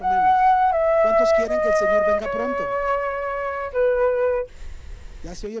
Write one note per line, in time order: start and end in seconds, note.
0.00 0.72 F#5
0.72 1.46 E5
1.46 2.20 D#5
2.23 3.71 C#5
3.73 4.47 B4